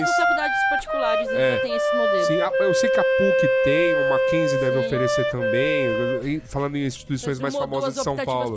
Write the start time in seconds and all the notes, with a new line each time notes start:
0.00 F5
0.39 G5
0.86 D#5
1.25 C5
1.68 D5
2.50 C5
4.91 D5
5.37 C5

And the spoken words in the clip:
mesmo faculdades particulares É. já tem esse modelo. Sim, a- eu sei que a PUC tem, o Mackenzie deve Sim. oferecer também, falando em instituições mais Uma ou famosas duas de São optativas Paulo.